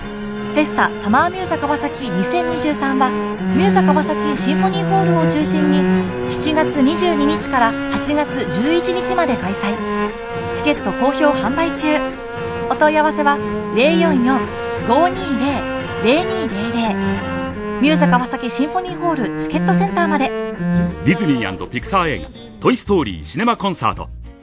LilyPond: \new Staff \with { instrumentName = "cello" } { \time 4/4 \tempo 4 = 89 gis2 ais4 b4 | gis4 fis4 gis8 fis8 e4 | fis4 b,4 gis4 cis'4 | b2 ais8 gis8 ais4 |
c'4 cis'8 c'8 ais4 gis4~ | gis8 fis8 gis8 ais8 c'8 cis'8 c'8 ais8 | a8 ais8 g8 c'8 gis8 f8 ais4 | dis4 f8 g8 a8 f8 ais4 | }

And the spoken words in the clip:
フェスタサマーミューザ川崎2023は、ミューザ川崎シンフォニーホールを中心に、7月22日から8月11日まで開催。チケット好評販売中。お問い合わせは、044-520 0200 ミューザ川崎シンフォニーホールチケットセンターまで。ディズニーピクサー映画「トイ・ストーリー・シネマ・コンサート」